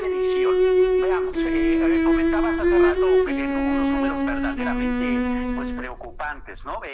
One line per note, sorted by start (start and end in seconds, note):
0.00 1.30 F#4
1.35 2.61 E4
2.61 2.93 F4
2.93 3.26 F#4
3.26 4.56 C#4
4.56 5.86 B3